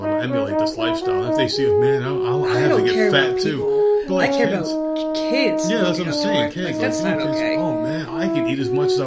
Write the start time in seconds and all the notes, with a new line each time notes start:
0.01 D#4
0.27 C#4
0.47 D#4
0.77 E4
1.01 F#4
1.24 D#4
1.51 G#4
2.02 F#4
3.54 G#4
4.03 C#4
4.52 D#4
6.04 D4
6.55 D#4
8.07 E4
8.58 F#4